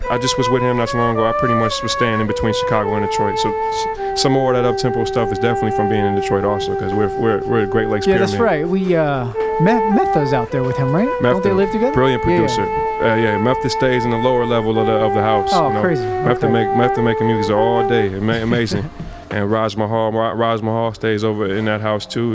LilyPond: \new Staff \with { instrumentName = "flute" } { \time 4/4 \tempo 4 = 106 b'4. cis''8 d''4 cis''4 | b'4 a'2 g'4~ | g'1~ | g'1~ |
g'8 a'4 g'8 a'8 b'4.~ | b'8 a'2.~ a'8~ | a'2 g'2 | fis'4 g'4 a'4 g'4 | }